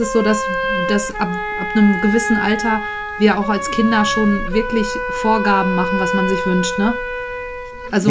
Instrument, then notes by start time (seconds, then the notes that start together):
oboe
0.00 C5
1.12 G#4
3.40 C#5
4.50 B4